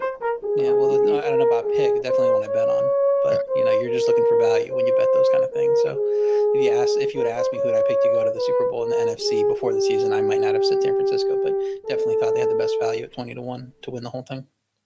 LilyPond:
\new Staff \with { instrumentName = "horn" } { \time 4/4 \tempo 4 = 147 c''8 ais'8 gis'2 ais'4 | gis'4 c''4 cis''2~ | cis''8 c''4 ais'2 c''8~ | c''4. ais'4 gis'4.~ |
gis'4. ais'8 c''8 cis''4.~ | cis''8 b'4 ais'4 gis'4 g'8~ | g'1~ | g'4 a'2. | }